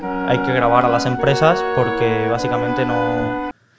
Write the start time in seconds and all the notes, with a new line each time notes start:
0.00 F#3 C#4 A#4 F#5
0.56 G#3 B4
1.16 A#3 F#4 C#5
1.77 E4
2.35 B3 D4 B4